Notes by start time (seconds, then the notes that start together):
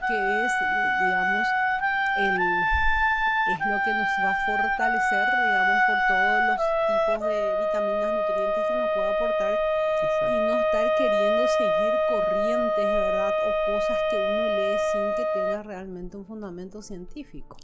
0.00 F#5
1.79 G5
2.37 A5
3.59 G5
4.78 F#5
6.57 E5
7.19 D#5